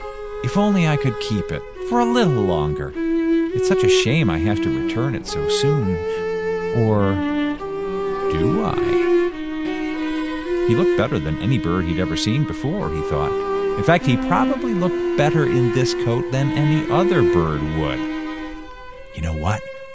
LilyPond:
\new Staff \with { instrumentName = "viola" } { \time 4/4 \tempo 4 = 103 gis'2. fis'4~ | fis'4 e'4 fis'4 e'4~ | e'4 gis'4 a'2 | d'4 g'2 f'4 |
dis'2 f'4 dis'4~ | dis'2 g'2 | c'4 f'2. | dis'4 f'4 dis'2 | }